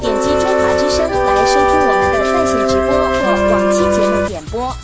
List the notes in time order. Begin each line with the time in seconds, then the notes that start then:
0.00 C4 F#4 A4 D5
1.07 B3 G4 D5 G5
2.16 C4 E5
2.67 C5
3.21 G3 F4 D5
3.76 B4